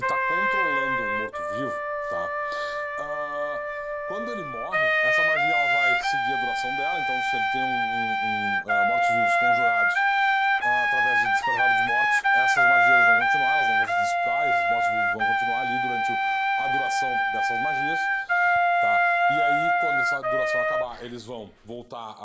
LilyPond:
\new Staff \with { instrumentName = "trumpet" } { \time 4/4 \tempo 4 = 92 c''2 d''2~ | d''2.~ d''16 dis''8.~ | dis''16 f''4 g''2~ g''8.~ | g''4~ g''16 f''2 g''8.~ |
g''16 gis''4 g''16 ais''16 g''8 gis''8 g''8 f''8.~ | f''16 g''4 f''2 g''8.~ | g''1 | f''2. dis''4 | }